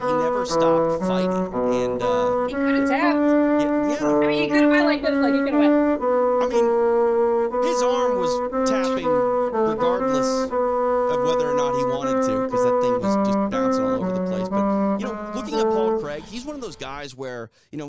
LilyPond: \new Staff \with { instrumentName = "bassoon" } { \time 4/4 \tempo 4 = 120 b4 e4 fis4 b,4 | b4 cis'4 d'2 | d4 d'4 cis'4 d'4 | b4 ais2 b4~ |
b4 c'4 b4 a8 b8 | c'4 b2. | c'4 b4 g4 c'4 | fis4 g4 gis4 a4 | }